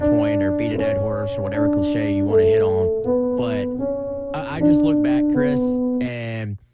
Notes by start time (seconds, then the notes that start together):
0.00 D4
0.77 C#4
1.53 D4
2.28 A3
3.04 B3
3.78 C#4
4.59 D4
5.34 B3